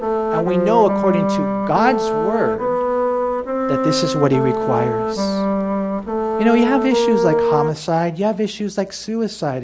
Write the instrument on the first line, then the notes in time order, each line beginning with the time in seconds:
bassoon
0.00 A3
0.44 F3
0.86 G3
1.73 A3
2.58 B3
3.45 C4
4.31 A3
5.15 G3
6.06 A3
6.89 A#3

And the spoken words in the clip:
And we know, according to God's word, that this is what He requires. You know, you have issues like homicide, you have issues like suicide.